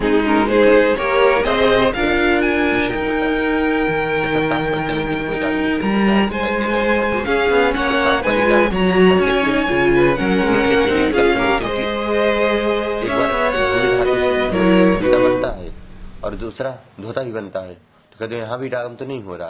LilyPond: <<
  \new Staff \with { instrumentName = "violin" } { \time 4/4 \tempo 4 = 124 gis'8 ais'8 c''4 cis''4 dis''4 | f''4 gis''4 g''2~ | g''1 | ais''4 gis''2 f''4 |
fis''4 gis''4 ais''4 gis''4~ | gis''4 fis''2 f''4 | dis''2. e''4 | fis''4 dis''4 cis''4 b'4 | }
  \new Staff \with { instrumentName = "violin" } { \time 4/4 dis'4 gis'4 ais'4 c''4 | ais'1~ | ais'1~ | ais'4 c''2 gis'4 |
cis''4 b'4 cis''2~ | cis''8 b'8 ais'2 gis'8 ais'8 | c''2. cis''4~ | cis''4 b'4 ais'4 fis'4 | }
  \new Staff \with { instrumentName = "viola" } { \time 4/4 c'8 cis'8 dis'4 g'4 gis'4 | f'2 dis'2~ | dis'1~ | dis'2. cis'4~ |
cis'4 dis'8 f'8 fis'4. dis'8 | f'4 cis'4. dis'8 f'8 g'8 | gis'1 | fis'2 e'4 dis'4 | }
  \new Staff \with { instrumentName = "cello" } { \time 4/4 gis2 ais4 c'4 | d'2 dis'2 | dis2. dis'4 | g4 gis2 cis'8 b8 |
ais4 gis4 fis4 cis'4 | cis4 fis8 gis8 ais8 c'8 cis'4 | gis2. cis'8 b8 | ais4 b4 fis4 b,4 | }
>>